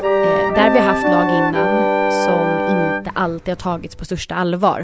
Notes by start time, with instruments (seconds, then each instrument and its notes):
0.00 tuba G3, trombone G4, horn D5, trumpet A#5
0.49 horn D#5, trumpet A5
0.56 tuba C4
1.02 tuba D4, trombone F#4, horn D5
1.25 horn C5
1.52 tuba G3, trombone D4, horn B4, trumpet G5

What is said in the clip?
eh, där vi har haft lag innan som inte alltid har tagits på största allvar.